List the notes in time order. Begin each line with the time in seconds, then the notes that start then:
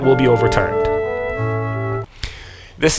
0.00 F3 D4 A4 F5
0.37 G3
0.69 A3 E5
1.04 B3
1.34 A2 C#4
1.71 G4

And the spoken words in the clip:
will be overturned. This